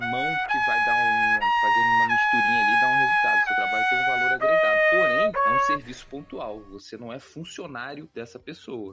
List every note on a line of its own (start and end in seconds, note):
0.00 0.46 F#5
0.48 1.40 G#5
1.40 2.08 A#5
2.08 3.46 G#5
3.46 4.38 F#5
4.40 5.32 D#5
5.34 5.80 C#5